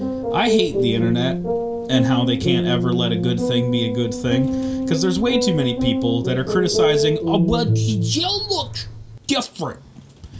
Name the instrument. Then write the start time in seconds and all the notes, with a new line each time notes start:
tuba
0.00 C4
0.23 A#3
0.45 A3
0.73 G3
0.97 F3
1.44 A#3
1.92 C4
2.44 F3
3.38 B3
4.29 C4
5.29 B3
5.77 C4
6.22 F#3
6.47 G#3
6.73 A3
7.21 E3
7.66 A2